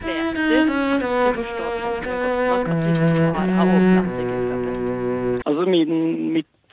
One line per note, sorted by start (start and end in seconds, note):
0.02 0.35 E4
0.36 0.67 D#4
0.67 1.00 C#4
1.00 1.34 B3
1.35 2.02 A#3
2.04 2.66 B3
2.66 3.33 E3
3.37 4.04 F#3
4.05 5.40 B2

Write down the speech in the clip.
vet du at du forstår pensum godt nok? At du ikke bare har overflatekunnskapen? Altså min, Mitt